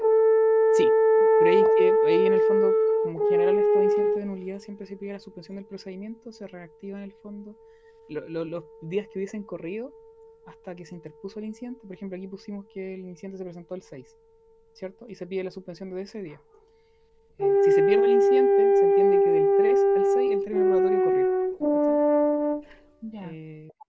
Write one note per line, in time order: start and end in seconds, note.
0.00 3.16 A4
3.16 4.21 G#4
4.21 17.36 A4
17.39 20.52 G4
20.52 21.57 F#4
21.60 22.66 D4